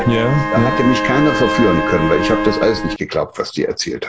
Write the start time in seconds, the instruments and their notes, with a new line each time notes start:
0.00 bassoon G#3, cello D#4, oboe C5, flute G#5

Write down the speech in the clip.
Ja. Da ja. hatte mich keiner verführen können, weil ich habe das alles nicht geglaubt, was die erzählt